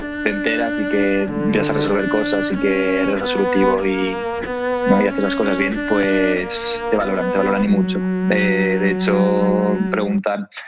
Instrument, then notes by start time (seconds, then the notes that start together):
cello
0.00 D4
1.28 D3
1.89 D4
2.54 C#4
3.19 B3
3.78 A#3
4.45 B3
5.08 C#4
5.74 D4
6.37 A#3
7.02 B3
7.65 F#3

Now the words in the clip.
te enteras y que empiezas a resolver cosas y que eres resolutivo y, ¿no? y haces las cosas bien, pues te valoran, te valoran y mucho. De, de hecho, preguntan,